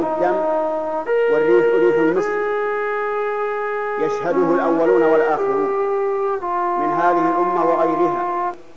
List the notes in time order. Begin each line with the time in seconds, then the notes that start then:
0.00 D#4
1.06 A#4
2.15 G#4
4.29 C#4
4.84 A#4
5.35 G4
6.40 F4